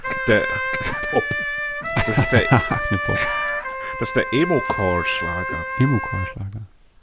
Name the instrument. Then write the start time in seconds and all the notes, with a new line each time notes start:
trumpet
0.03 C5
0.92 D5
1.83 E5
2.70 D5
3.64 C5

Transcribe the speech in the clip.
der Pop. Das ist der, Aknepop. Das ist der Emo-Core-Schlager. Emo-Chorschlager.